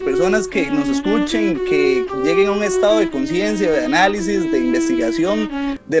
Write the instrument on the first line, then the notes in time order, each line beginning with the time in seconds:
viola
0.00 F#4
0.53 C#4
1.03 D4
1.29 E4
1.54 F#4
2.08 G4
2.61 F#4
2.89 E4
3.10 D#4
4.18 E4
5.24 D#4
5.49 C#4